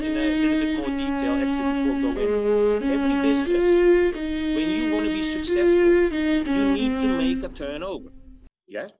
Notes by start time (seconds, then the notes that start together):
0.00 D#4
0.84 C#4
2.15 G#3
2.81 C#4
3.46 F4
4.14 D#4
5.47 F4
6.11 D#4
6.46 C#4
6.78 C4